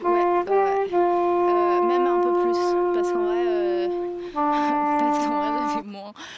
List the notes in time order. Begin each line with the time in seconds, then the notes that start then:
0.01 F4
0.45 G4
0.87 F4
4.31 D4